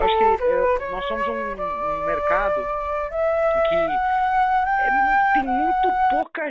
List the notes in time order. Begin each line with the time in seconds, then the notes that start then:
0.00 A4
0.39 B4
0.79 C#5
1.57 D5
3.11 E5
3.87 F#5
4.65 G5
5.45 F#5